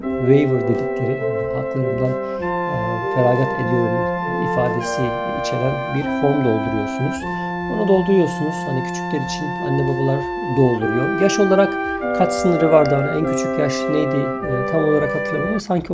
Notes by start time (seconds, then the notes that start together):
0.00 C4 G4 E5
0.59 B3
1.18 A3 C5
1.79 G3
2.39 F3 F4 A5
2.99 G3 A#4
3.61 F3 C5
4.22 A4
4.79 A#3 D5 G5
5.99 C4 E4 C5
7.19 F3 F4 A5
9.58 F4
10.79 E4 G4 G5
12.00 B3 D5 F5
13.20 C4 C5 E5
14.41 G3 B4 D5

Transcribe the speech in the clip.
waiver dedikleri hani haklarımdan feragat ediyorum ifadesi içeren bir form dolduruyorsunuz. Onu dolduruyorsunuz. Hani küçükler için anne babalar dolduruyor. Yaş olarak kaç sınırı vardı? Hani en küçük yaş neydi? tam olarak hatırlamıyorum ama sanki